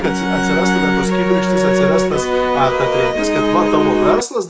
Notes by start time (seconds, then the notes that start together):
0.00 F#3 C#4 A#4 F#5
1.08 F#4 C#5
2.11 B3 B4 D#5
2.64 A#3
3.14 G#3 D#4 G#4
3.71 F#4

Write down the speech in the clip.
kad atsiras tada tos kibirkštis, atsiras tas a, ta trintis, kad va tavo verslas